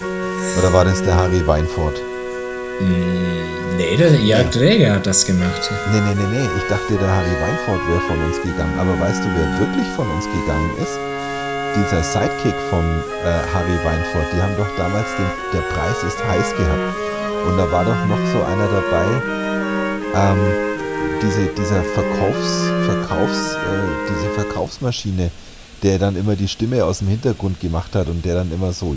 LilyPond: <<
  \new Staff \with { instrumentName = "violin" } { \time 4/4 \tempo 4 = 78 cis''2 dis''2~ | dis''2. f''4 | fis''4 gis''2 fis''4~ | fis''2 f''2~ |
f''4 gis''2 f''4 | fis''4 f''8 dis''4. f''8 dis''8 | cis''4 dis''8 cis''8 c''4 ais'4 | c''4 d''4 dis''4 c''4 | }
  \new Staff \with { instrumentName = "trumpet" } { \time 4/4 ais'2 b'2~ | b'1 | cis''4 dis''4 cis''8 gis'8 ais'4~ | ais'4 c''4 cis''2~ |
cis''4 dis''2 cis''4~ | cis''2~ cis''8 c''4. | ais'2 gis'4 g'4 | gis'2 ais'4. gis'8 | }
  \new Staff \with { instrumentName = "clarinet" } { \time 4/4 fis'1~ | fis'2. gis'4 | fis'2 f'4 cis'4~ | cis'4 dis'4 gis'2~ |
gis'1 | fis'8 gis'8 ais'4 gis'4. fis'8 | f'4 dis'2.~ | dis'4 f'4 dis'2 | }
  \new Staff \with { instrumentName = "cello" } { \time 4/4 fis2 b2~ | b2. ais8 gis8 | ais4 b4 cis'4 fis4~ | fis4 gis4 cis2~ |
cis4 c'2 cis'8 c'8 | ais4 gis8 fis8 gis4 f4 | ais8 gis8 g4 gis4 dis4 | gis8 g8 f4 g8 dis8 gis4 | }
>>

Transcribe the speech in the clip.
Oder war das der Harry Weinfurt? Mm, nee, der Jörg Träger hat das gemacht. Nee, nee, nee, nee. Ich dachte, der Harry Weinfurt wäre von uns gegangen. Aber weißt du, wer wirklich von uns gegangen ist? Dieser Sidekick vom äh, Harry Weinfurt, die haben doch damals den, der Preis ist heiß gehabt. Und da war doch noch so einer dabei, ähm, diese, dieser Verkaufs, Verkaufs, äh, diese Verkaufsmaschine, der dann immer die Stimme aus dem Hintergrund gemacht hat und der dann immer so,